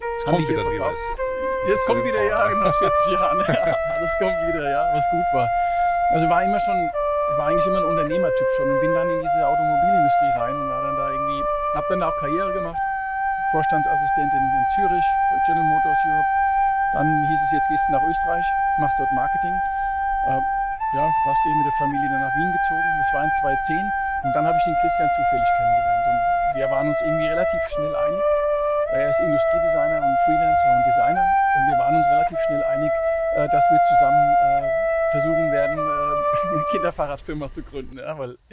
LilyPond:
\new Staff \with { instrumentName = "flute" } { \time 4/4 \tempo 4 = 52 ais'4 c''4 d''4 e''4 | f''2 d''4 c''4 | f''4 d''2 g''4~ | g''1~ |
g''2 a''4 g''4~ | g''4 f''2 e''4 | d''4 e''4 f''4 g''8 f''8 | e''4 f''4 e''4 d''4 | }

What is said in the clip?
Es kommt wieder Levi's. Jetzt kommt wieder, ja, nach 40 Jahren. Ja, alles kommt wieder, ja, was gut war. Also war immer schon, ich war eigentlich immer ein Unternehmertyp schon und bin dann in diese Automobilindustrie rein und war dann da irgendwie, hab dann auch Karriere gemacht, Vorstandsassistent in, in Zürich für General Motors Europe. Dann hieß es, jetzt gehst du nach Österreich, machst dort Marketing. Äh, ja, passt eben mit der Familie dann nach Wien gezogen. Das war in 2010 und dann habe ich den Christian zufällig kennengelernt. Und wir waren uns irgendwie relativ schnell einig. Er ist Industriedesigner und Freelancer und Designer. Und wir waren uns relativ schnell einig, äh, dass wir zusammen äh, versuchen werden, äh, eine Kinderfahrradfirma zu gründen, weil